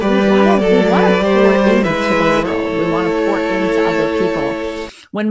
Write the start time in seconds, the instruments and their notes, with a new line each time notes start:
0.00 cello G3, viola G4, violin B4 D5
0.59 cello F#3, violin A4, viola A4
0.93 violin B4
1.19 cello G3, viola G4, violin C5
1.66 viola F#4
1.82 cello G#3, viola E4, violin B4 E5
2.44 cello A3, violin A4 C#5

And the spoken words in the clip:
we want to we want to pour into the world. We want to pour into other people. When